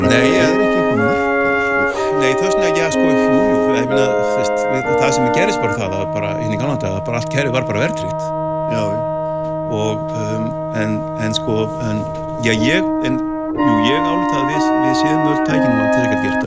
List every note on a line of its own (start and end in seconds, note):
0.00 0.98 C4
0.00 0.96 D#4
0.00 1.93 G#4
0.00 0.96 D#5
0.96 1.93 C#4
0.96 2.92 C#4
0.96 1.93 F5
1.93 4.83 D#4
1.93 2.90 G4
1.93 3.88 D#5
2.91 3.87 C4
2.91 3.87 G#4
3.87 4.83 G#3
3.87 4.84 C5
3.87 5.80 F5
4.83 5.80 A#3
4.83 5.79 D4
4.83 14.51 A#4
5.80 12.56 D#3
5.80 13.54 D#4
5.80 13.54 G5
12.56 13.53 D#4
13.55 14.50 D4
13.55 14.52 F4
13.55 15.47 A#5
14.50 15.47 D#4
14.50 15.49 F#4
14.50 16.44 D#5
15.47 16.44 C4
15.47 16.44 D#4
15.47 16.43 G#5